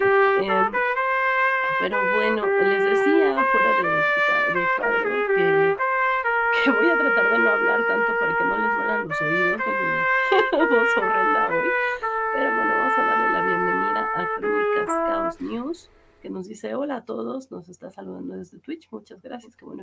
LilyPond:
\new Staff \with { instrumentName = "trumpet" } { \time 4/4 \tempo 4 = 125 g'4 a'8 b'8 c''2 | b'4 g'2 c''4 | d''4. c''8 ais'8 gis'8 g'4 | c''4 ais'2.~ |
ais'2. d''4 | c''2 ais'4 a'4 | b'4 a'2.~ | a'2 gis'4 e'4 | }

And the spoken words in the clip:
Em, pero bueno, les decía fuera de, de cuadro que, que, voy a tratar de no hablar tanto para que no les duelan los oídos con mi voz horrenda hoy. Pero bueno, vamos a darle la bienvenida a Crónicas Chaos News que nos dice hola a todos, nos está saludando desde Twitch, muchas gracias, qué bueno